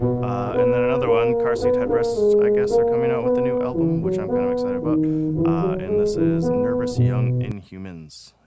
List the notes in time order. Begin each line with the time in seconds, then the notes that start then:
0.00 B2
0.54 B3
1.05 A#3
1.61 B3
1.89 A#3
2.15 G#3
2.70 A#3
3.22 B3
3.74 E3
4.03 F#3
4.28 B3
4.82 D#3
5.37 E3
5.60 F#3
5.87 G#3
6.17 E3
6.42 B3
6.96 B2